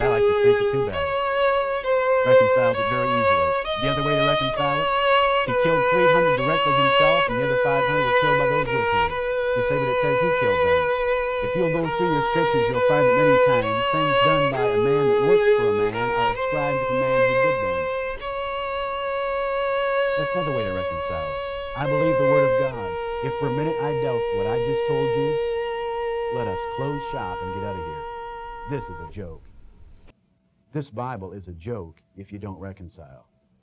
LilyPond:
\new Staff \with { instrumentName = "violin" } { \time 4/4 \tempo 4 = 66 gis'4 cis''4 c''4 cis''4 | dis''4 cis''4 b'4 cis''4 | b'4. ais'8 b'2~ | b'4 ais'4 b'4 cis''4 |
gis'4. ais'8 c''2 | cis''1 | c''4 ais'2.~ | ais'1 | }